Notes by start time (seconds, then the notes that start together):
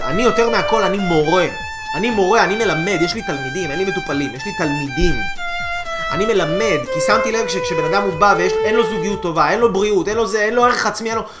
0.00 E5
0.45 D5
0.98 F5
1.24 G5
1.47 A5
2.43 G5
2.90 F5
3.18 G5
4.38 A5
4.87 G5
5.36 F5
5.84 E5
6.36 D5
6.85 C5
7.31 B4
8.30 A4